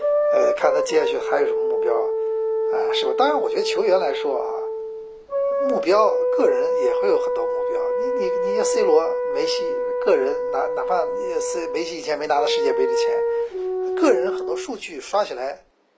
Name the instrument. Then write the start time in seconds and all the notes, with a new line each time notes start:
horn
0.00 D5
0.60 C5
0.88 A#4
1.17 A4
5.28 C#5
5.89 B4
12.35 A#4
13.51 F#4